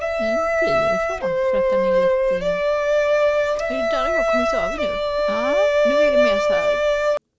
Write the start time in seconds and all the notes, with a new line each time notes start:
0.00 E5
1.20 C5
2.41 D5
3.59 E5
4.78 D5